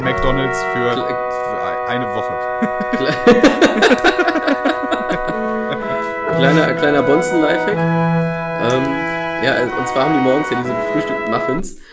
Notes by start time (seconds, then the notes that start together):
0.00 F#3 F#4 A#4 E5
0.96 B3 B4 D#5
5.31 A3
5.79 G#3 E4 E5
6.30 E3
6.77 B3 F#5
7.27 D#4
7.70 E3 E4 G#5
8.71 E4
9.66 D#4 F#4 F#5
10.64 G#3 E4 E5